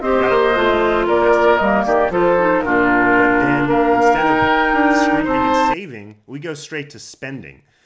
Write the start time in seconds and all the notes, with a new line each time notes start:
0.00 C4 G4 C5 D#5
0.29 A#3
0.55 A3 F4
1.06 A#3 A#4 D5
1.57 G3 A#3 D#5
1.85 D#3 G4 D5
2.09 F3 F4 A4 C5
2.38 D#4
2.61 A#2 D4 F4 A#4
3.66 A#3 A#4 F5
4.15 G5
4.22 D#4
4.73 D4
5.24 C4 C5 A5